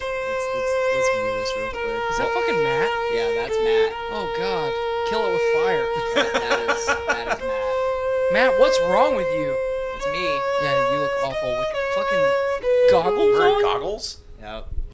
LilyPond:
\new Staff \with { instrumentName = "violin" } { \time 4/4 \tempo 4 = 138 c''1 | ais'1 | a'4 ais'2.~ | ais'1~ |
ais'4 c''2.~ | c''2. cis''4~ | cis''2 dis''4 cis''4~ | cis''4 b'4 gis'2 | }